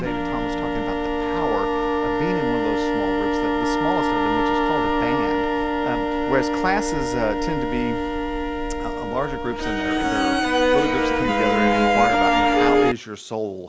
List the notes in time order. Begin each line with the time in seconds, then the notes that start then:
0.00 A#3 D4 A#4 F5
9.58 D#4 F#5
10.01 C#4
10.42 B3 B4
10.83 A#3
11.26 G#3 F5
12.10 A#3 D4 A#4
12.54 G#4